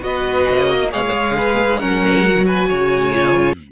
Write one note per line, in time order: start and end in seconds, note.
0.00 0.46 B3
0.00 0.88 F#4
0.00 0.68 B4
0.00 0.91 D#5
0.49 0.93 A#3
0.68 0.90 D#5
0.91 1.81 G#3
0.91 1.79 G#4
0.91 1.35 C#5
0.91 1.79 F5
1.37 1.79 B4
1.79 2.69 F#3
1.79 2.23 C#4
1.79 2.45 A#4
1.79 2.45 F#5
2.25 3.13 F#4
2.46 2.68 B4
2.46 3.53 G#5
2.68 3.53 C#3
2.68 3.53 C#5
3.13 3.53 F4